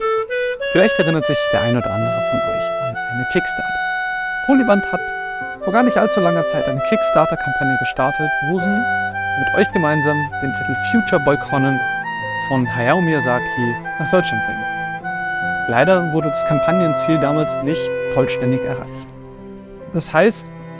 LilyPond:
\new Staff \with { instrumentName = "clarinet" } { \time 4/4 \tempo 4 = 102 a'8 b'8 cis''4 d''4 e''4~ | e''4 fis''2.~ | fis''4. d''2 e''8~ | e''8 fis''4 g''4 fis''4 g''8~ |
g''8 a''4 fis''2 g''8~ | g''8 ais''4 a''2 g''8~ | g''4. fis''2 e''8~ | e''2 b'2 | }